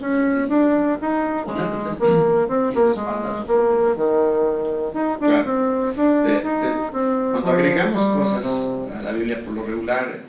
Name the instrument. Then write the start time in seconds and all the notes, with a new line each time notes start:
bassoon
0.00 C#4
0.48 D4
1.01 D#4
1.46 G#3
1.99 A#3
2.48 C4
2.74 A#3
2.95 G#3
3.47 A#3
3.96 D#3
4.93 D#4
5.20 D4
5.45 C4
5.96 D4
6.43 D#4
6.92 C4
7.43 F3
7.93 G3
8.40 C3